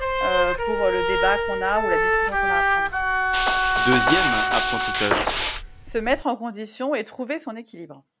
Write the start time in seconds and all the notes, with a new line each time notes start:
0.00 C5
0.58 A#4
1.74 A4
2.31 G4
2.92 F#4